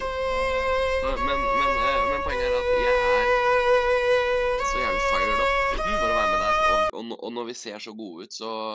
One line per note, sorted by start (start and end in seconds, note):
0.00 1.15 C5
1.16 2.29 C#5
2.29 4.58 B4
4.58 5.74 C#5
5.77 6.90 D#5